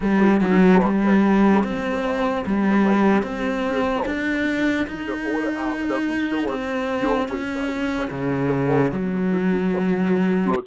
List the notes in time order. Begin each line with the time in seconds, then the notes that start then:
0.00 G3
0.41 F#3
0.83 G3
1.63 C4
2.45 G3
3.22 C4
4.05 D4
4.86 D#4
6.48 C4
7.28 C#4
8.10 C#3
8.92 F#3